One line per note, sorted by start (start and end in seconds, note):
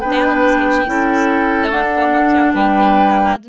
0.00 0.86 B3
0.00 0.85 D4
0.00 0.83 B4
0.00 1.67 G5
0.85 1.70 C#4
0.85 1.69 E4
0.85 2.53 A4
1.70 3.36 D4
1.70 2.54 D4
1.70 2.53 F#5
2.53 3.36 G3
2.53 3.36 B4
2.53 3.36 G5